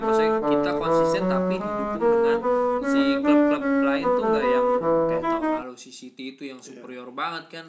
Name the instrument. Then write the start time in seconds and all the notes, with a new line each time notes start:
bassoon
0.00 A3
0.40 D3
0.82 E3
1.19 F#3
1.59 G#3
1.99 A#3
2.41 B3
2.80 C#4
3.22 D4
3.59 C#4
4.01 B3
4.20 A3
4.39 B3
4.80 E3
5.22 E4
5.40 D#4